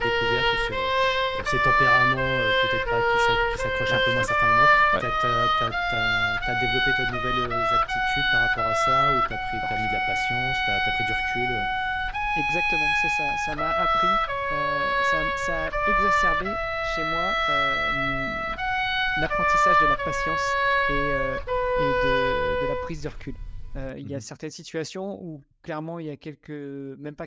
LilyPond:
\new Staff \with { instrumentName = "oboe" } { \time 4/4 \tempo 4 = 84 ais'4 c''4 d''4 c''4 | ais'4 c''4 d''4 dis''4 | f''4 fis''4 dis''8 e''8 fis''4 | e''4 fis''2.~ |
fis''4 gis''2 e''4 | cis''2 d''4 e''4~ | e''2 fis''4 d''4 | cis''2 b'2 | }